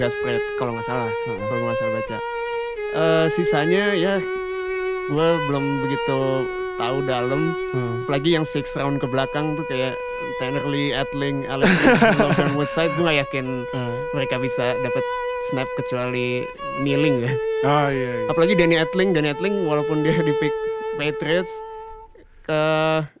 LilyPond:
\new Staff \with { instrumentName = "violin" } { \time 4/4 \tempo 4 = 87 gis'4 ais'4 c''4 ais'4 | gis'2 fis'4. b'8 | ais'4 fis'2. | b'1~ |
b'4. cis''2 b'8~ | b'1 | cis''8 b'8 a'4 b'2 | a'1 | }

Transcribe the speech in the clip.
nggak spread kalau nggak salah Heeh. kalau gue nggak salah baca Eh sisanya ya gue belum begitu tahu dalam Heeh. apalagi yang six round ke belakang tuh kayak Tannerly, Atling, Alex, Logan Woodside gue nggak yakin Heeh. mereka bisa dapat snap kecuali kneeling ya Ah iya. iya. apalagi Danny Atling Danny Atling walaupun dia di pick Patriots ke